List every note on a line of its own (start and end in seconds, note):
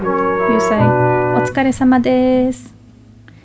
0.00 0.76 F#3
0.00 0.38 C#4
0.00 0.78 A#4
0.00 0.79 C#5
0.38 0.75 E4
0.75 1.54 B2
0.75 1.51 D4
0.75 1.54 F#4
0.75 1.55 B4